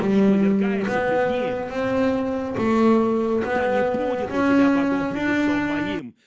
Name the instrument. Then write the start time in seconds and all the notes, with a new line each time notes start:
double bass
0.00 G3
0.87 B3
1.69 C4
2.57 A3
3.43 B3
4.29 C#4
5.14 D4